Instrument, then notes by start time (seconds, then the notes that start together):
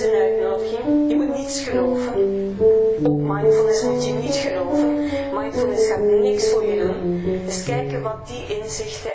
tuba
0.00 A3
0.84 D4
1.26 C#4
1.71 B3
2.14 G3
2.58 A3
2.97 D3
3.41 A3
3.81 B3
4.25 C#4
4.69 D4
5.09 C#4
5.54 B3
5.74 A3
5.96 G#3
6.39 A3
6.61 G#3
6.82 F#3
7.01 F3
7.24 F#3
7.66 C#3